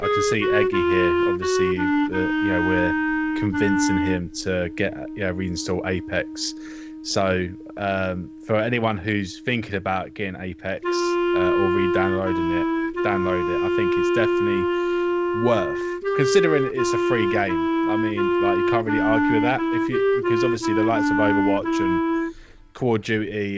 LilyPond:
\new Staff \with { instrumentName = "clarinet" } { \time 4/4 \tempo 4 = 86 gis'8 fis'8 f'4 fis'8 d'8 dis'4~ | dis'4 d'4 dis'2~ | dis'1~ | dis'2.~ dis'8 f'8~ |
f'4. e'4 f'4.~ | f'2. g'4 | f'4 e'4 f'4 d'4 | e'8 g'8 f'8 e'8 d'4 e'4 | }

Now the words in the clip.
I can see Eggy here. Obviously, uh, you know we're convincing him to get yeah reinstall Apex. So um, for anyone who's thinking about getting Apex uh, or re-downloading it, download it. I think it's definitely worth considering it's a free game. I mean, like you can't really argue with that if you because obviously the likes of Overwatch and Call of Duty